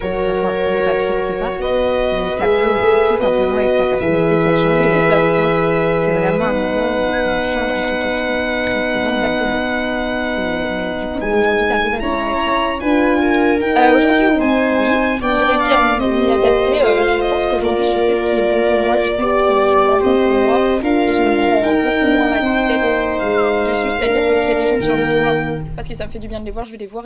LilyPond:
<<
  \new Staff \with { instrumentName = "violin" } { \time 4/4 \tempo 4 = 75 cis''2 dis''4 e''4 | dis''4 e''2. | fis''1~ | fis''2 gis''4 ais''4 |
gis''4 g''4 gis''4 g''8 f''8 | dis''4 f''8 dis''8 d''2~ | d''4 dis''4 f''4 g''4~ | g''4 f''2 g''4 | }
  \new Staff \with { instrumentName = "viola" } { \time 4/4 ais'2 b'2~ | b'1~ | b'1~ | b'2. cis''4 |
b'8 ais'4. c''4 d''4 | c''2 ais'2 | d''4 c''4 ais'2 | c''2 ais'2 | }
  \new Staff \with { instrumentName = "horn" } { \time 4/4 fis'2. gis'4 | fis'4 gis'2. | dis'1~ | dis'2. e'4 |
f'4 dis'2 d'4 | g'4 f'2. | g'2 f'4 dis'4~ | dis'2 d'4 ais4 | }
  \new Staff \with { instrumentName = "tuba" } { \time 4/4 fis2 b4 gis8 a8 | b4 e2. | b1~ | b2 gis4 cis'4 |
d'4 dis'4 c'4 b4 | c'8 ais8 a4 ais2 | b4 c'4 d'4 dis'8 d'8 | c'8 ais8 gis4 ais4 dis4 | }
>>